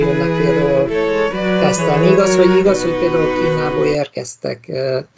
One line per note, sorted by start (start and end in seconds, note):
0.00 0.87 E3
0.00 1.30 E4
0.00 0.87 G#4
0.00 0.89 B4
0.88 1.07 A3
0.88 1.31 A4
0.88 1.34 C#5
1.07 1.29 G#3
1.31 1.76 F#3
1.31 1.76 F#4
1.31 2.19 B4
1.31 1.77 D5
1.76 2.20 E3
1.76 2.21 G#4
1.76 2.64 C#5
2.20 2.64 F#3
2.20 2.64 F#4
2.20 2.64 A#4
2.64 3.95 B2
2.64 3.95 D#4
2.64 3.95 F#4
2.64 3.95 B4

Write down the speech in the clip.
jönnek például tesztelni. Igaz, hogy igaz, hogy például Kínából érkeztek